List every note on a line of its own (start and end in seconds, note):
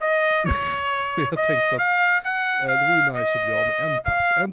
0.00 0.45 D#5
0.45 1.34 C#5
1.35 1.77 D#5
1.77 2.22 F5
2.24 2.67 F#5
2.67 3.12 F5
3.14 4.04 D#5
4.04 4.46 F5